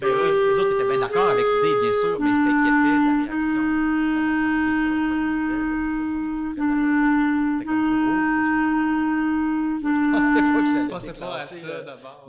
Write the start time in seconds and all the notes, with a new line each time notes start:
0.01 G4
1.09 G#4
2.18 D4
3.27 D#4
6.56 D4
7.64 D#4
9.81 D4